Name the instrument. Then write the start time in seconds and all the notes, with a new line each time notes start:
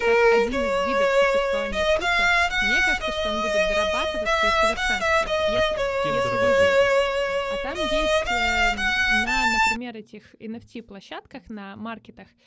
violin
0.00 A#4
0.52 C#5
1.72 D#5
2.01 F5
2.50 F#5
3.00 D#5
4.25 E5
4.76 F#5
5.00 E5
5.26 D#5
5.76 C#5
7.75 D#5
8.25 F5
8.77 F#5
9.26 A5